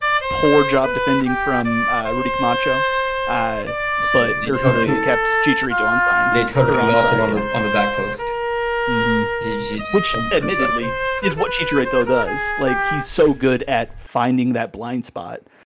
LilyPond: \new Staff \with { instrumentName = "oboe" } { \time 4/4 \tempo 4 = 147 d''8 c''4. b'4 g'4 | d''4 c''2.~ | c''4 d''2 c''4 | a'2 f'2 |
ais'2 c''2 | ais'1 | dis''4. d''4 c''4 b'16 a'16 | b'4 c''8 ais'8 gis'4 g'4 | }